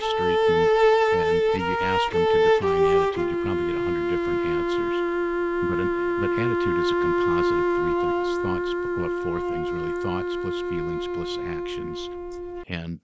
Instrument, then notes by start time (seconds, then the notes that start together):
violin
0.00 A4
1.58 A#4
2.12 A4
2.61 G4
3.16 F4